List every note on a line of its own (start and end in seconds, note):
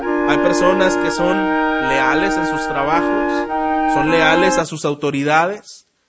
0.00 1.14 D4
0.00 1.15 F4
0.00 4.04 A#4
0.00 1.15 G#5
1.14 2.87 D#4
1.14 2.88 D#4
1.14 2.88 G5
2.88 3.46 D4
2.88 3.47 F4
2.88 3.45 G#5
3.46 4.04 D#4
3.46 4.62 D#4
3.46 4.06 G5
4.05 4.62 C4
4.05 4.62 C5
4.05 4.62 G#5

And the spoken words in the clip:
Hay personas que son leales en sus trabajos, son leales a sus autoridades.